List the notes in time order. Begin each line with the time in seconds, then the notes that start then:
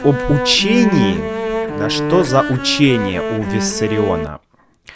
0.00 B3
0.59 G3
1.15 A3
1.69 D3
2.27 D4
2.55 C#4
2.86 B3
3.12 A3
3.43 G3
3.71 A3